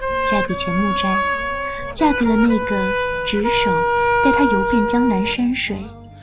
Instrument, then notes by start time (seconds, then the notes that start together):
oboe
0.00 C5
0.48 C#5
1.98 B4
2.23 A#4
2.48 B4
3.43 A#4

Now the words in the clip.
嫁给钱穆斋，嫁给了那个执手带她游遍江南山水，